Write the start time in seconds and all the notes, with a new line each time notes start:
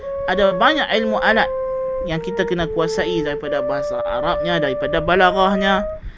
0.00 C#5
0.88 C5
2.14 A#4
2.58 A4
3.43 D5
5.10 D#5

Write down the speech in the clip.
ada banyak ilmu alat yang kita kena kuasai daripada bahasa Arabnya, daripada balaghahnya,